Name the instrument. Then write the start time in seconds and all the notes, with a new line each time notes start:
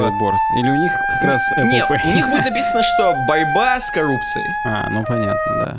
flute
0.00 A5
0.61 G5
2.50 F5
3.13 G5
3.80 G#5
5.03 D#5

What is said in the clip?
билборд. Или у них как раз Apple Нет, Pay. у них будет написано, что борьба с коррупцией А, ну понятно, да.